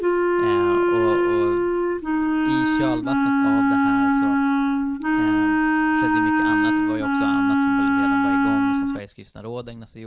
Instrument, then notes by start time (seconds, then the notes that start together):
clarinet
0.00 F4
2.01 D#4
3.01 C#4
5.00 D#4
6.99 C#4